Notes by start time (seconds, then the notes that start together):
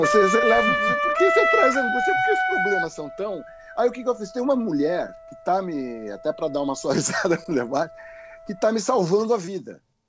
0.02 D5
1.15 E5
1.74 F#5
2.88 E5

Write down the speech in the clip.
Você, você leva. Por que você traz angústia? Porque os problemas são tão. Aí o que, que eu fiz? Tem uma mulher que tá me. Até para dar uma suavizada no debate, que tá me salvando a vida